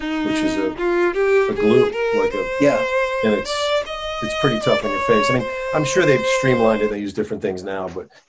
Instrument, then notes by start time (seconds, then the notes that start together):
violin
0.00 D#4
0.78 F4
1.14 G4
1.56 G#4
1.92 A#4
2.30 C5
3.45 D5
3.86 D#5
4.62 D5
4.82 C#5
5.38 C5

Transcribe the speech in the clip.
which is a a glue, like a Yeah, and it's it's pretty tough on your face. I mean, I'm sure they've streamlined it. They use different things now, but